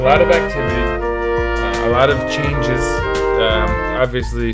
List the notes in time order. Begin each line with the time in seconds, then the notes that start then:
0.00 G3 G4 A#4 D#5
0.49 A3 F4 C5
0.98 A#3 A#4 D5
1.53 A#2
2.02 C3 D#4 D#5
2.27 A4
2.51 D3 F4 A#4 D5
3.00 D#3 G4 C5
3.49 F3 F4 A4
3.76 D#4